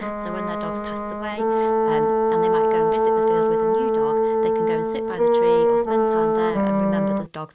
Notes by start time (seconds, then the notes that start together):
0.00 G#3
1.36 A3
5.17 A#3
5.85 A3
6.53 G3